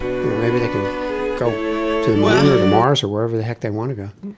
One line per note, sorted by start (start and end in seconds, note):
0.00 0.70 B2
0.00 1.43 D4
0.00 1.06 F#4
0.00 1.42 B4
0.70 1.41 B3
1.06 1.42 G#4
1.43 2.13 A3
1.43 2.14 E4
1.43 2.84 A4
1.43 2.15 C#5
2.13 2.84 F#3
2.13 2.84 F#4
2.13 2.84 D5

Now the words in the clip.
You know, maybe they can go to the moon Well- or to Mars or wherever the heck they want to go.